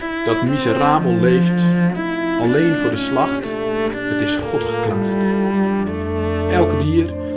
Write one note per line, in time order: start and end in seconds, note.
0.00 0.47 E4
0.47 0.96 C4
0.98 1.95 F3
1.95 2.44 E4
2.47 2.93 D4
2.93 3.42 C#4
3.42 3.92 A3
3.93 4.41 D4
4.41 4.90 A#3
4.90 5.87 G3
5.87 6.85 A3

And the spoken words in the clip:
dat miserabel leeft, alleen voor de slacht, het is God geklaagd. Elk dier